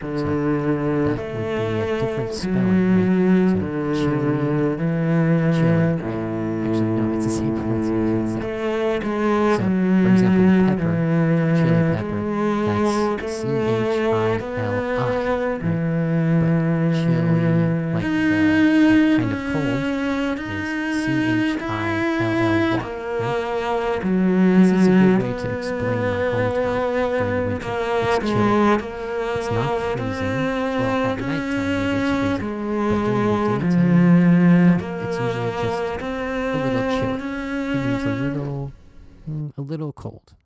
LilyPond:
\new Staff \with { instrumentName = "cello" } { \time 4/4 \tempo 4 = 50 d4 a4 fis4 d4 | e4 a,2 a8 gis8 | fis4 e4 gis4 a4 | b4 e2 dis'4 |
cis'4 dis'4 e'4 ais4 | fis4 b2 ais8 gis8 | ais4 c'4 cis'4 gis4 | f4 ais4 c'4 cis'4 | }